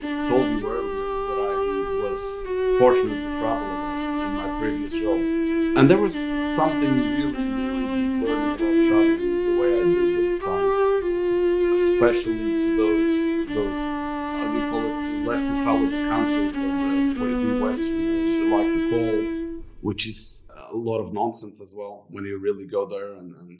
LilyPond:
\new Staff \with { instrumentName = "viola" } { \time 4/4 \tempo 4 = 98 d'4 g'2. | fis'4 d'2. | e'2 d'2 | c'4. d'8 e'4 f'4~ |
f'4 g'4 f'2 | e'2 d'2~ | d'4 cis'4 d'4 cis'4 | b4 e'2. | }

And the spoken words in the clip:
told you earlier that I was fortunate to travel a lot in my previous job. And there was something really, really deep learning about traveling the way I did at the time, especially to those to those we call it less developed countries as as we Westerners like to call, which is a lot of nonsense as well when you really go there and, and